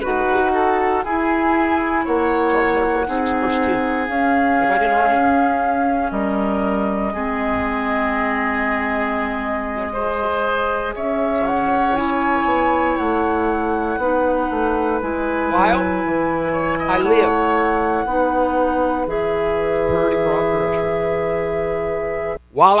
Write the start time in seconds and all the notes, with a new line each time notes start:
0.00 D#4 F#4 B4 F#5
0.53 A4
1.03 E4 G#4 G#5
2.04 A#3 C#5 F#5
3.05 C4 D#4 G#4
4.07 C#4 F5
6.10 G3 A#4 D#5
7.12 G#3 C4 G#4
9.92 G#4 C5
10.94 C#4 C#5 E5
11.46 F#5
11.95 E4 G#5
12.44 B3
12.96 A3 F#5
13.97 B3 D#4 B4
14.50 A3
15.01 G#3 E4 G#5
15.55 F#3
16.04 E3
16.52 C#5
16.78 D#5
17.02 A3 C#5 F#5
18.05 B3 D#4 B4
19.06 E3 G#4 E5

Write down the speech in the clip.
it in the wood. Psalms 146 and verse 2. Everybody doing all right? You got it for me, sis? Psalms 146 and verse 2. While I live, it's a pretty broad brush right there. While